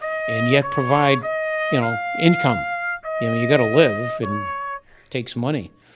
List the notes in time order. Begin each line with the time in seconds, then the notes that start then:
0.00 D#5
0.61 C#5
1.22 D#5
1.81 F5
3.03 D#5
4.22 C#5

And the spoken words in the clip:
and yet provide you know income. I mean, you got to live and it takes money,